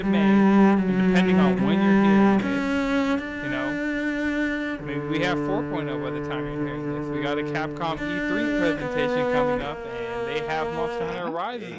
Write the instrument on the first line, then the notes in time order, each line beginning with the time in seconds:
cello
0.02 G3
0.77 F#3
1.59 G3
2.42 C#4
3.19 D4
4.79 D3
7.97 D4
8.80 B3
9.61 A#3